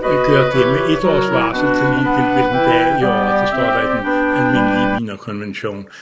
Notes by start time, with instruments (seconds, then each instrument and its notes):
0.00 bassoon B3, clarinet F#4, oboe B4, flute D#5
0.51 bassoon E3, clarinet G4, flute C#5
1.01 bassoon F#3, clarinet F#4, oboe A#4
1.27 clarinet E4
1.49 bassoon B2, clarinet D4, oboe F#4, flute B4
2.03 bassoon B3, oboe B4, flute F#5
2.49 bassoon E3, clarinet E4, flute G5
2.98 bassoon G3, clarinet B3, oboe G4, flute D5
3.51 clarinet C4, bassoon C4, flute E5
3.74 flute D5
4.01 bassoon B3, clarinet D4, flute G5
4.52 bassoon G3, oboe B4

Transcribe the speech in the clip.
gøre det med et års varsel til ligegyldigt hvilken dag i året, Det står der i den almindelige Wiener-konvention.